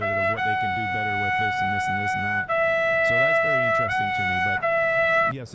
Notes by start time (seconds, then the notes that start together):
0.00 E5
0.36 F#5
2.47 E5
3.88 F#5
4.61 E5